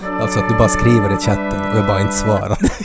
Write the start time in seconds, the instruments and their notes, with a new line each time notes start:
0.00 bassoon F#3, saxophone D4, trumpet A4, oboe D5
1.21 bassoon G3, trumpet B4, oboe E5